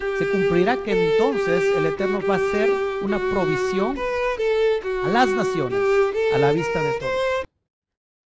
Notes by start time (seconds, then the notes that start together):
0.00 G4
0.88 A4
1.31 G4
1.98 F#4
2.20 G4
3.07 F#4
3.95 B4
4.37 A4
4.83 F#4
5.70 G4
6.14 A4
6.56 A#4
7.00 C5